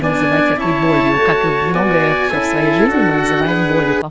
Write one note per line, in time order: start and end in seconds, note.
0.00 0.57 B3
0.00 0.56 D4
0.00 0.59 D5
0.00 0.59 G#5
0.56 1.14 C#4
0.56 1.13 E4
0.56 1.74 C#5
0.56 1.73 A5
1.14 1.73 A3
1.14 2.29 F#4
1.73 2.31 B3
1.73 2.30 D5
1.73 2.88 G#5
2.30 2.90 C#4
2.30 2.87 E4
2.30 3.45 A4
2.87 4.02 D4
2.87 3.44 F#4
2.87 4.02 F#5
3.45 4.02 G#4
3.45 4.02 B4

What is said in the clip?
называть этой болью, как и многое все в своей жизни мы называем болью. По